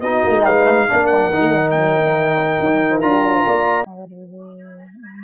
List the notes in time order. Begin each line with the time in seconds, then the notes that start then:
0.00 B3 D#4 F#4 D#5
0.24 A#3
0.43 G#3 B4 F5
0.88 A#3 D4 A#4
1.06 F#5
1.29 D#3 D#4
1.70 G5
2.59 D#4
3.00 D4 F4 A#5
3.45 A#3 D5